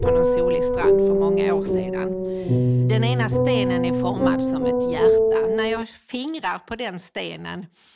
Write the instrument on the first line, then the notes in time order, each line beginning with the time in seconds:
tuba
0.02 B3
0.82 G3
1.67 F#3
2.48 B2
3.31 B3
4.19 C4
4.60 B3
4.97 A3